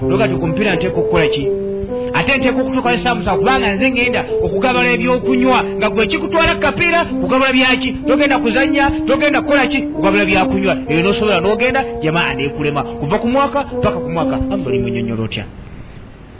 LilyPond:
\new Staff \with { instrumentName = "tuba" } { \time 4/4 \tempo 4 = 127 c4 c'8 b8 a4 g4 | b4 c'4 f4 g4 | c'8 b8 a8 g8 f4 g4~ | g2. c'4~ |
c'4 d'4 dis'2 | d'4 dis'4 c'4 ais4~ | ais1~ | ais4 b4 c'4 g4 | }